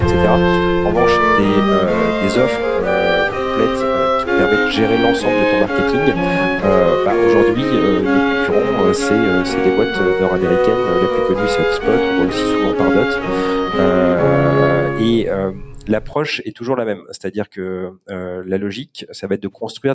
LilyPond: <<
  \new Staff \with { instrumentName = "oboe" } { \time 4/4 \tempo 4 = 127 c''2 d''4 dis''4 | f''2 g''4 dis''4 | e''4 f''4 g''4 gis''4 | f''8 g''8 gis''4 dis''4 cis''4 |
dis''4 f''4 dis''4 f''4 | fis''2 dis''2 | f''4 fis''4 dis''4 f''4 | dis''2 cis''2 | }
  \new Staff \with { instrumentName = "horn" } { \time 4/4 a'2 ais'4. dis''8~ | dis''4 d''8 c''8 d''4 c''4~ | c''4 gis'4 ais'4 c''4 | gis'4 cis''4 c''4 ais'4 |
gis'1 | fis'4 ais'4 b'2~ | b'4 ais'4 gis'2 | ais'4 gis'8 fis'8 f'2 | }
  \new Staff \with { instrumentName = "viola" } { \time 4/4 f'2. g'4 | c''4 ais'8 gis'8 g'2~ | g'4 f'8 dis'8 cis'4 dis'4 | cis'2 gis'8 fis'8 f'4 |
dis'4 cis'4 gis4 cis'4~ | cis'4 fis'2. | gis'4 cis'4 dis'4 cis'4~ | cis'4 c'4 gis2 | }
  \new Staff \with { instrumentName = "double bass" } { \time 4/4 f2 ais8 a8 g4 | a4 ais4 b4 c'4~ | c'4 cis'8 c'8 ais4 gis4 | cis'4 f8 fis8 gis4 ais4 |
c'4 cis'4 c'4 cis'4 | ais4 fis4 b4. ais8 | gis4 ais4 c'4 cis'4 | fis4 gis4 cis2 | }
>>